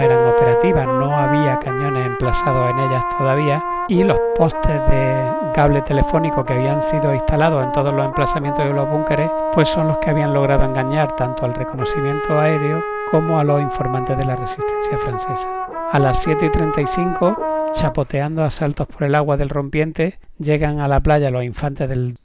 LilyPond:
\new Staff \with { instrumentName = "trombone" } { \time 4/4 \tempo 4 = 107 ais4. c'8 d'4 g'4 | f'2. ais4 | dis'2~ dis'8 d'4 dis'8~ | dis'4. d'8 dis'8 f'8 d'8 dis'8~ |
dis'1~ | dis'4 gis'2. | fis'2 gis'4 fis'4 | e'8 fis'8 gis'4 fis'8. e'16 dis'4 | }